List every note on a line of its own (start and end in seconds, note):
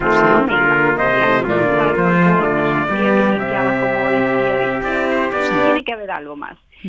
0.00 0.46 D#3
0.00 0.46 A3
0.00 0.49 C4
0.00 0.46 F4
0.46 0.98 D3
0.46 1.19 A#3
0.46 0.98 F4
0.46 0.96 A#4
0.97 1.45 C3
0.97 1.43 C5
0.97 1.45 D#5
1.20 1.44 A3
1.43 1.69 A#2
1.43 2.18 A#3
1.43 2.88 F4
1.43 1.96 D5
1.69 1.93 D3
1.96 2.39 F3
1.96 2.42 C5
2.22 2.90 A3
2.39 2.87 D3
2.39 3.39 D5
2.89 3.36 G3
2.89 3.38 B3
2.89 5.80 G4
3.36 4.81 C3
3.36 4.84 C4
3.36 4.83 E5
4.82 5.31 C4
4.82 5.32 E4
4.82 5.07 D5
5.10 5.31 C5
5.31 5.80 B3
5.31 5.80 D4
5.31 5.80 D5